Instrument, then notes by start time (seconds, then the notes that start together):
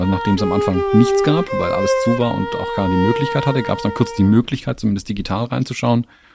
violin
0.00 A#4
0.37 G#4
0.73 G4
1.47 C5
2.20 A#4